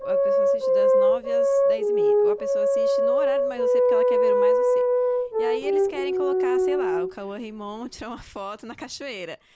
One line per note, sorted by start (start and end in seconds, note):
0.00 0.59 C#5
0.60 1.19 C5
1.23 1.77 C#5
1.77 2.37 G#4
2.38 3.55 C#5
3.55 5.32 B4
5.32 5.61 A4
5.62 5.92 G4
5.94 7.13 F#4